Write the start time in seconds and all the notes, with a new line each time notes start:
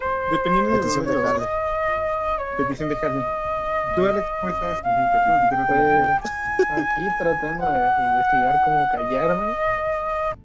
0.00 C5
1.03 C#5
1.38 D#5
2.38 C#5
2.78 D#5
4.83 F5
5.50 G5
6.21 G#5
7.59 F#5
8.96 D#5